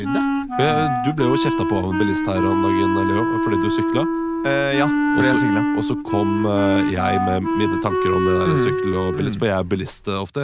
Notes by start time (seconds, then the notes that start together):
0.00 C#4
0.47 B3
1.16 E4
1.87 D#4
2.32 E4
4.69 D4
6.04 E4
6.51 D4
6.94 B3
7.40 E4
7.85 F#4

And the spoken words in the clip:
det. Eh, Du ble jo kjefta på av en bilist her om dagen, Leo, fordi du sykla. Eh, ja, fordi jeg Også- sykla. Og så kom uh, jeg med mine tanker om det der Mm. sykkel og bilist, for jeg er bilist eh, ofte.